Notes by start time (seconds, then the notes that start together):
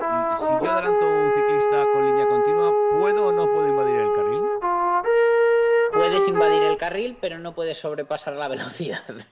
0.00 E4
0.40 D#4
0.63 E4
0.84 G#4
4.61 F4
5.04 A#4
5.92 G#4
6.13 G4
6.34 G#4